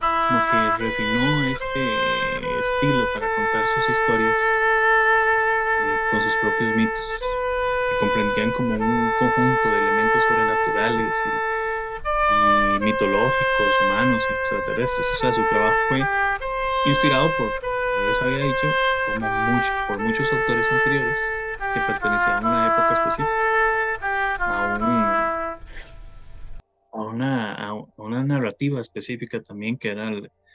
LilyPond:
\new Staff \with { instrumentName = "oboe" } { \time 4/4 \tempo 4 = 75 e'4 b'4 c''4 b'4 | a'1~ | a'4 b'2 a'4~ | a'2. d''4 |
c''2~ c''8 b'8 a'4 | g'8 c''4. b'4 c''4 | g'4 a'2 g'8 f'8 | e'4 a'4 g'8 f'8 e'4 | }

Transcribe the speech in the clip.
como que refinó este estilo para contar sus historias eh, con sus propios mitos, que comprendían como un conjunto de elementos sobrenaturales y, y mitológicos, humanos y extraterrestres. O sea, su trabajo fue inspirado por, como les había dicho, como mucho, por muchos autores anteriores que pertenecían a una época específica, a, un, a, una, a una narrativa específica también, que era el,